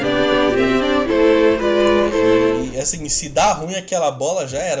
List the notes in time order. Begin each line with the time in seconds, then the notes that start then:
0.00 B3 D4 G4 D5
0.53 C4 E5
0.80 D4 D5
1.04 E4 A4 C5
1.11 A3
1.57 G#3 F4 B4 D5
2.10 A3 E4 A4 C5